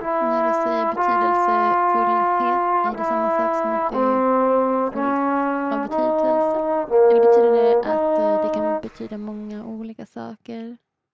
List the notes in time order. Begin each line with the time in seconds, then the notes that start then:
0.00 E4
0.96 F4
2.93 E4
3.93 C4
4.92 C#4
5.89 D#4
6.87 A#3
7.84 D#4